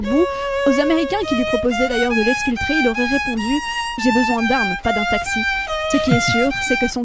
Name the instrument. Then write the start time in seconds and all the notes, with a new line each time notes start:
violin
0.04 C#5
1.22 D#5
1.70 F5
1.90 F#5
2.10 G#5
2.55 G5
2.94 G#5
3.37 A#5
3.98 A5
4.38 G5
4.84 F5
5.25 G5
5.67 D#5
6.08 F5
6.50 G5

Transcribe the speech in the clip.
bout. Aux Américains qui lui proposaient d'ailleurs de l'exfiltrer, il aurait répondu J'ai besoin d'armes, pas d'un taxi. Ce qui est sûr, c'est que son